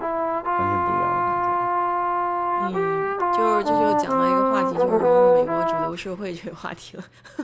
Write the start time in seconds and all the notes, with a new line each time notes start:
0.00 E4
0.44 F4
2.74 G4
3.19 F4
3.63 D4
4.06 C4
4.76 B3
4.88 A3
5.01 B3
5.46 E4